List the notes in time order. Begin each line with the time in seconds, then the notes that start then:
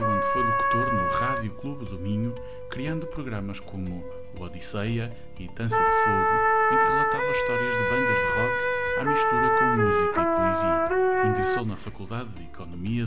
0.00 C#5
1.45 B4
5.70 A4
7.18 B4
9.05 A4
9.77 G#4
10.16 E4
10.90 F#4